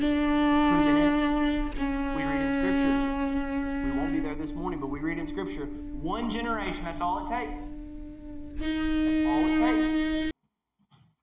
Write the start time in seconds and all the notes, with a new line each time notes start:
0.00 D4
1.77 C#4
4.33 D4
8.60 D#4